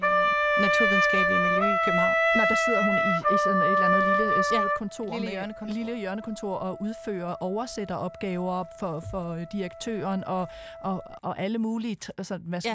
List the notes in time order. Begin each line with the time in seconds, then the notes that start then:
0.02 D5
1.60 E5
3.23 D5
4.80 E5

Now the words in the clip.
øh, naturvidenskabelige miljø i København. Nej, der sidder hun i, i sådan et eller andet lille øh, skævt Ja, kontor, lille med, hjørnekontor. lille hjørnekontor og udfører oversætter opgaver for, for direktøren og, og, og alle mulige, altså, hvad skal Ja.